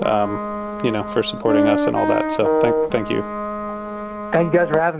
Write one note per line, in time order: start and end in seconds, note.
0.00 1.44 G#3
1.45 1.93 D4
1.94 2.40 D#4
2.40 2.88 D#3
2.89 4.81 G#3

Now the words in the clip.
um, you know for supporting us and all that. So thank thank you. Thank you guys for having